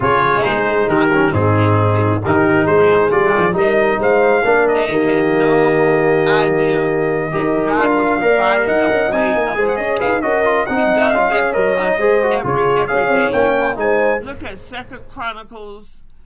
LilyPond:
<<
  \new Staff \with { instrumentName = "trumpet" } { \time 4/4 \tempo 4 = 135 cis''4 c''4 ais'4 gis'4~ | gis'4 ais'4 c''4 d''4 | dis''4 f''4. dis''4.~ | dis''1~ |
dis''4. f''2 fis''8~ | fis''8 gis''4~ gis''16 fis''16 dis''8 f''8 dis''4 | fis''4 f''4 dis''2 | cis''4 f''4 g''4 gis''4 | }
  \new Staff \with { instrumentName = "horn" } { \time 4/4 gis'2 g'4 dis'4~ | dis'4 g'4 gis'2 | ais'4 c''4 ais'4 g'4~ | g'1~ |
g'8 ais'2 d''4 dis''8~ | dis''4. c''8 cis''8 b'8 ais'4 | dis''4. cis''4. c''4 | gis'4 cis''2 c''4 | }
  \new Staff \with { instrumentName = "trombone" } { \time 4/4 f'4 dis'4. cis'8 c'4~ | c'4 dis'2 f'4 | dis'2 d'4 ais4~ | ais1~ |
ais8 g'4 f'4 ais'4.~ | ais'8 dis'4 gis'4. fis'8 f'8 | dis'4 f'8 gis'8 ais'8 dis'8 gis'8 fis'8 | f'4 gis'4 cis'4 dis'4 | }
  \new Staff \with { instrumentName = "tuba" } { \time 4/4 cis4 gis4 dis4 gis,4~ | gis,4 dis4 gis4 g8 f8 | g4 gis4 ais4 dis4~ | dis1~ |
dis8 dis'4 d'4 ais4 dis'8 | cis'8 c'8 ais8 gis8 cis'8 dis'8 cis'4 | c'4 cis'4 fis4 gis4 | cis4 cis'8 c'8 ais4 gis4 | }
>>